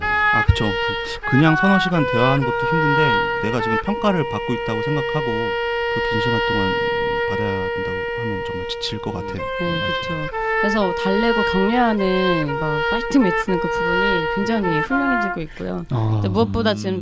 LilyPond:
\new Staff \with { instrumentName = "oboe" } { \time 4/4 \tempo 4 = 125 gis'4 ais'4. gis'8 fis'4 | b'4 ais'2~ ais'8 a'8 | ais'1~ | ais'1~ |
ais'2.~ ais'8 c''8~ | c''4. a'4 ais'4.~ | ais'4 c''4 ais'4. a'8 | ais'2~ ais'8 a'8 f'4 | }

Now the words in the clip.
네. 아 그쵸. 그, 그냥 서너 시간 대화하는 것도 힘든데 내가 지금 평가를 받고 있다고 생각하고 그 긴 시간 동안 이 받아야 된다고 하면 정말 지칠 것 음. 같아요. 네, 맞아요. 그렇죠. 그래서 달래고 격려하는 막 파이팅 외치는 그 부분이 굉장히 훌륭해지고 있고요. 아, 무엇보다 지금 음.